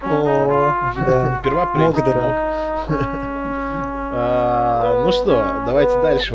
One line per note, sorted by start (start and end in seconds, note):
0.01 0.24 C#4
0.24 0.48 D#4
0.49 0.95 F4
0.95 1.43 F#4
1.43 1.91 F4
1.95 2.87 D#4
2.87 4.79 C#4
4.81 5.26 B3
5.26 5.74 C#4
5.75 6.23 B3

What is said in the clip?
О, да. 1 апреля. Мог, мог. а, ну что, давайте дальше.